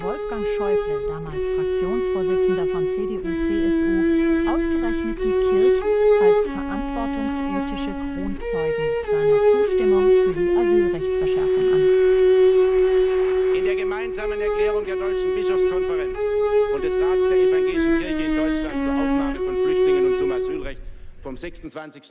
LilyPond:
\new Staff \with { instrumentName = "viola" } { \time 4/4 \tempo 4 = 93 gis'2 fis'2~ | fis'4 e'2. | fis'4 gis'4 cis'2~ | cis'4 ais'4 gis'4 fis'4 |
f'4 fis'2.~ | fis'2 gis'4 fis'4~ | fis'4 gis'4 fis'4. e'8 | dis'4 cis'4 fis'2 | }